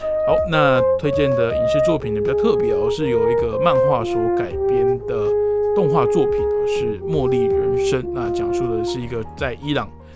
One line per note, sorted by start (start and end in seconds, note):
0.00 0.50 D#5
0.51 1.01 C5
1.02 1.48 C#5
1.48 1.98 D#5
2.00 2.98 G#4
2.98 3.48 A#4
3.51 3.98 C5
3.98 4.48 F4
4.49 4.99 G4
4.99 6.99 G#4
7.00 8.00 G4
8.02 9.02 F4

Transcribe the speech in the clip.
好，那推荐的影视作品呢比较特别哦，是有一个漫画所改编的动画作品呢，是《茉莉人生》，那讲述的是一个在伊朗